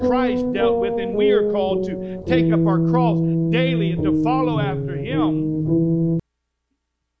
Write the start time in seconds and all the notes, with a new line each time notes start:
0.00 B3
0.58 A#3
1.12 G#3
1.68 F#3
2.27 E3
3.98 D#3
4.53 C#3
5.09 D#3
5.67 E3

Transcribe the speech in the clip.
Christ dealt with, and we are called to take up our cross daily and to follow after him,